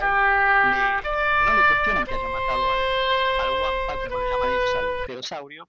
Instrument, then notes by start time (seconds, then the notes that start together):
oboe
0.00 G4
1.03 D5
2.07 C5
4.10 B4